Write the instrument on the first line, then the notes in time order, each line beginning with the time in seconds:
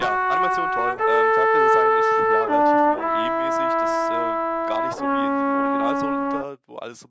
trombone
0.00 F#4
0.99 A4
2.48 D4
2.98 E4
4.97 C#4